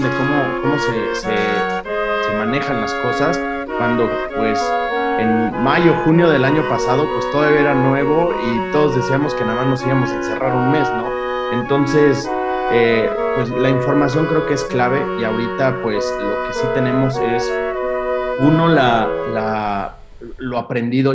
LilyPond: <<
  \new Staff \with { instrumentName = "flute" } { \time 4/4 \tempo 4 = 98 cis''2 fis''4 dis''4 | f''2 dis''4 f''4 | fis''4 gis''4 ais''2 | gis''4 ais''2 gis''4~ |
gis''4 fis''4 gis''2 | fis''4 e''4 dis''4 cis''4~ | cis''2 dis''4 e''4 | fis''8 e''8 dis''4 e''4 cis''4 | }
  \new Staff \with { instrumentName = "oboe" } { \time 4/4 gis'4 ais'8 c''8 cis''4 c''4 | cis''2 ais'8 c''8 cis''4~ | cis''4 b'4 ais'8 b'8 cis''4~ | cis''4. b'8 cis''8 ais'8 dis''4 |
cis''8 b'8 ais'4 dis''4 cis''4 | b'4. cis''8 dis''8 b'4. | ais'2 b'2 | cis''4 b'2. | }
  \new Staff \with { instrumentName = "clarinet" } { \time 4/4 f'2 ais'4 gis'4~ | gis'2 fis'4 gis'4 | cis'8 dis'8 f'4 fis'2 | f'4 fis'2. |
f'4 fis'2 e'4 | fis'4 gis'4 fis'4 gis'4 | fis'2. gis'4 | fis'2 e'8 fis'8 gis'4 | }
  \new Staff \with { instrumentName = "bassoon" } { \time 4/4 cis'8 c'8 ais4 fis4 gis4 | cis4 cis'4 dis'4 cis'8 b8 | ais4 gis4 fis8 gis8 ais8 b8 | cis'8 b8 ais8 gis8 fis4 b4 |
cis'4 dis'4 b4 cis'4 | dis'4 gis8 ais8 b4 e4 | fis2 b4 ais8 gis8 | ais4 b4 gis4 e4 | }
>>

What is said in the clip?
de cómo, cómo se, se, manejan las cosas, cuando pues en mayo, junio del año pasado, pues todavía era nuevo y todos decíamos que nada más nos íbamos a encerrar un mes, ¿no? Entonces, eh, pues la información creo que es clave y ahorita pues lo que sí tenemos es, uno, la, la, lo aprendido